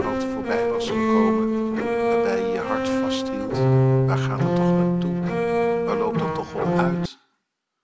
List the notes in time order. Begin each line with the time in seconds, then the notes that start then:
0.00 C4
0.44 A#3
0.90 A3
1.80 A#3
2.63 C4
3.53 C3
4.40 F3
5.29 A#3
6.15 D#3
6.63 F3